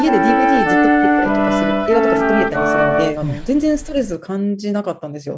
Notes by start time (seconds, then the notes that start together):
0.00 C#4 E4 A4 G5
0.63 D4 F#5
1.23 G3 B4 E5
1.88 A3 C#4 A4
2.19 G4
2.50 D3 A3 F#4 D5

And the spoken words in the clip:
家で DVD ずっと見てたりとかする、映画とかずっと見れたりするので、あの、うん全然ストレス感じなかったんですよ。